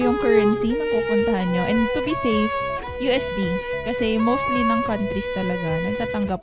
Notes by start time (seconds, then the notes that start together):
0.00 G#4
0.69 A#4
1.39 B4
2.09 C#5
2.82 B4
4.19 C#5
4.88 B4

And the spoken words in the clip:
yung currency ng pupuntahan nyo. And to be safe, USD. Kasi mostly ng countries talaga, nagtatanggap